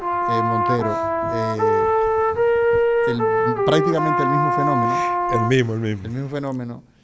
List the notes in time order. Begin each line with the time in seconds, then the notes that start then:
0.00 F4
0.80 E4
1.58 A4
2.35 A#4
3.18 A4
3.55 G4
3.96 F4